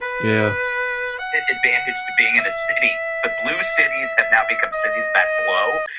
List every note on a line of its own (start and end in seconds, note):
0.01 1.18 B4
1.18 2.36 F#5
2.37 4.71 E5
4.71 5.86 D#5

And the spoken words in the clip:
yeah, advantage to being in a city. The blue cities have now become cities that blow